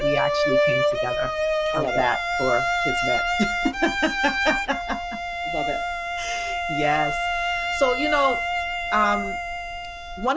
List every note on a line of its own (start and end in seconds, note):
0.00 0.94 D5
0.94 1.87 D#5
1.87 3.72 F5
3.72 4.66 G5
4.70 10.29 F5